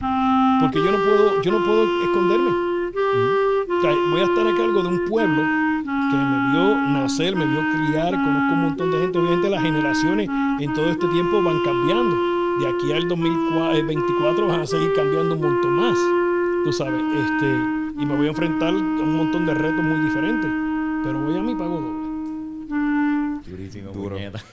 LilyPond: \new Staff \with { instrumentName = "clarinet" } { \time 4/4 \tempo 4 = 82 c'4 g'4 f'2 | g'4 f'2 dis'4 | cis'2 dis'4 cis'4 | fis'8 f'8 dis'4 cis'8 dis'8 f'4~ |
f'2 e'4 f'4 | g'4 f'2 dis'4~ | dis'8 d'8 dis'2.~ | dis'2. d'4 | }